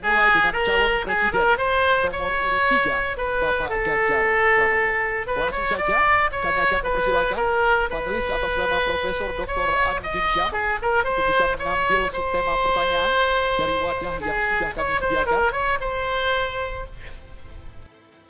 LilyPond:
\new Staff \with { instrumentName = "oboe" } { \time 4/4 \tempo 4 = 114 gis'4 ais'4 gis'8 ais'8 c''4 | cis''2 b'4 a'4~ | a'2 b'8 cis''8 d''4 | cis''4 b'4 ais'4 b'4~ |
b'2 cis''4 dis''4 | gis'8 ais'8 c''4 cis''4 c''4~ | c''2. gis'4 | cis''8 c''8 ais'8 cis''8 c''2 | }